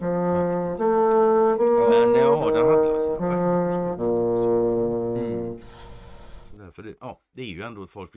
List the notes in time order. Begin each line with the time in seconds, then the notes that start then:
0.00 F3
0.77 A3
1.57 A#3
2.39 D#3
3.19 F3
3.96 A#2